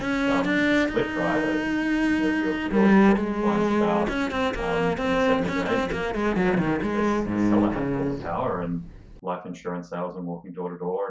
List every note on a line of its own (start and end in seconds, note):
0.00 0.44 C#4
0.44 0.88 D4
0.88 2.70 D#4
2.71 3.16 G3
3.16 4.07 G#3
4.08 4.31 C#4
4.31 4.53 C4
4.54 4.97 A#3
4.97 5.43 C4
5.48 5.66 C#4
5.66 5.89 C4
5.92 6.14 A#3
6.14 6.36 G#3
6.36 6.57 F#3
6.57 6.80 D#3
6.82 7.26 G#3
7.26 7.71 G#2
7.74 8.19 C#3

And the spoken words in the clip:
um, it's flipped right? Uh, you know we, we always talk to clients about um, in the 70s and 80s if you know, the, the, the seller had all the power and life insurance sales and walking door to door.